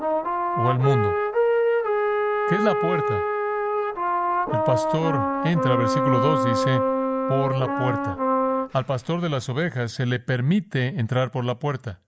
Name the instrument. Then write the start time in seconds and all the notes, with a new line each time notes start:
trombone
0.00 D#4
0.24 F4
0.83 G#4
1.33 A#4
1.84 G#4
3.94 F4
4.49 D#4
5.00 C#4
5.53 C4
7.65 C#4
8.16 C4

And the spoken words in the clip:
o el mundo. ¿Qué es la puerta? El pastor entra, versículo 2 dice, por la puerta. Al pastor de las ovejas se le permite entrar por la puerta.